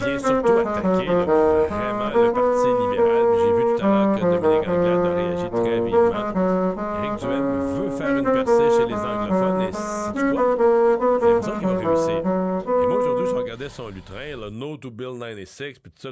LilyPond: \new Staff \with { instrumentName = "bassoon" } { \time 4/4 \tempo 4 = 142 cis'8 c'8 ais8 gis8 fis8 f8 dis4 | gis4 ais8 b4. ais4~ | ais4 g4 f8 dis8 f4~ | f4 ais,4 ais8 gis8 fis4 |
gis4 cis2 cis'8 c'8 | ais4 gis4 fis4 gis4 | cis'8 b8 ais4 b8 ais8 gis8 fis8 | e4 fis4 b2 | }